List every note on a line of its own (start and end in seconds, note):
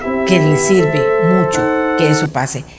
0.00 0.42 C4
0.00 0.77 E4
0.00 0.76 G4
0.00 1.50 E5
0.43 0.76 B3
0.76 1.51 A3
0.76 2.26 A4
0.76 2.26 C5
1.53 2.26 D#4
1.53 2.26 F#5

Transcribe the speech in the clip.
que le sirve mucho que eso pase.